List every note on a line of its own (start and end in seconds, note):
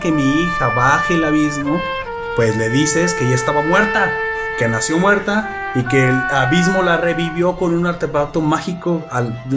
0.00 1.65 D5
1.65 2.05 C5
2.05 2.47 A#4
2.48 5.40 A4
5.40 5.82 G4
5.84 7.51 F#4